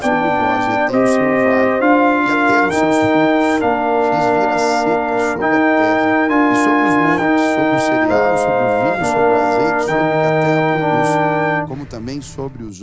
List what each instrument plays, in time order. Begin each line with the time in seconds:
0.00 tuba B3, trombone D4, horn D5, trumpet G5
0.88 tuba C4, trombone G4, horn C5, trumpet D#5
1.79 tuba D4, trombone F4, trumpet F5
2.29 horn A#4
2.70 trombone D#4, tuba D#4, trumpet G5
3.59 tuba A#3, trombone D4, trumpet F5
5.40 tuba D#4, trombone D#4, trumpet G5
6.28 tuba D4, trombone F4, trumpet G#5
7.18 tuba D#4, trombone D#4, trumpet G5
8.07 tuba G#3, horn C5, trumpet F5
8.99 tuba A#3, trombone D4, horn A#4
9.87 tuba D#3, trombone D#4, trumpet G5
10.79 trombone D4